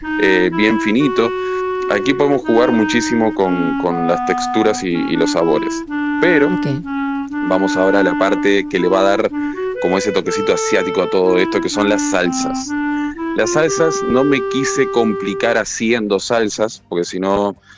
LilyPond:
\new Staff \with { instrumentName = "clarinet" } { \time 4/4 \tempo 4 = 123 dis'4 e'4 fis'2~ | fis'4 dis'2 cis'4 | b2 cis'8 d'8 e'4 | d'2 cis'4 d'4~ |
d'2 e'4 d'8 fis'8 | b'4 a'2 e'4 | d'4 c'4 d'4 e'8 f'8 | g'1 | }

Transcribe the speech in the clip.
eh, bien finito. Aquí podemos jugar muchísimo con, con las texturas y, y los sabores. Pero vamos ahora a la parte que le va a dar como ese toquecito asiático a todo esto, que son las salsas. Las salsas no me quise complicar haciendo salsas, porque si no